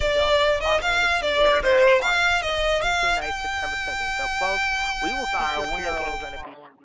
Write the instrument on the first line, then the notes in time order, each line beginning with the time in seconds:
violin
0.00 D5
0.60 D#5
0.81 F5
1.22 D5
1.62 C5
2.01 F5
2.42 D#5
2.82 F5
3.21 G5